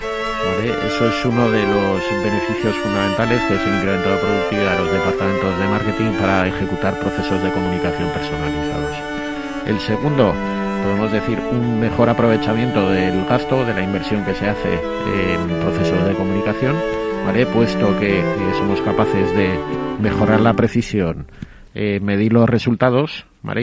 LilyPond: <<
  \new Staff \with { instrumentName = "violin" } { \time 4/4 \tempo 4 = 93 e''4 f''4 g''4 a''4 | ais''4 a''8 g''8 f''4 g''8 f''8 | e''4. g''8 fis''2~ | fis''1 |
e''2 fis''2~ | fis''2. e''4 | d''4 cis''2 d''4 | c''8 b'8 a'2 g'4 | }
  \new Staff \with { instrumentName = "violin" } { \time 4/4 cis''4 d''4 c''2 | d''4 e''4 d''2 | c''8 ais'8 a'2.~ | a'2. b'4~ |
b'4 a'2.~ | a'2 b'2 | gis'4 a'2. | g'2 fis'4 d'4 | }
  \new Staff \with { instrumentName = "viola" } { \time 4/4 a'2 g'4 f'4~ | f'4 e'4 a'4 g'4~ | g'8 fis'8 e'4 d'2~ | d'1~ |
d'4 cis'4 d'2~ | d'2. e'4~ | e'2. d'4 | e'2 d'8 c'8 b4 | }
  \new Staff \with { instrumentName = "cello" } { \time 4/4 a4 d'4 e'4 f'8 e'8 | d'4 cis'4 d'8 c'8 b4 | c'4 cis'4 d'2 | d2 d'8 cis'8 b8 a8 |
g4 a4 d2~ | d4 d'8 cis'8 b8 a8 gis4 | e4 a4. g8 fis4 | e8 d8 c4 d4 g,4 | }
>>